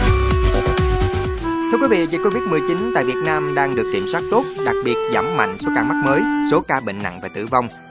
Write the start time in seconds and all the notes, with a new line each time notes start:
0.01 F#4
1.40 E4
2.11 F#4
4.55 G4
4.85 A4
5.61 D4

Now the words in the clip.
Thưa quý vị, dịch Covid-19 tại Việt Nam đang được kiểm soát tốt, đặc biệt giảm mạnh số ca mắc mới, số ca bệnh nặng và tử vong.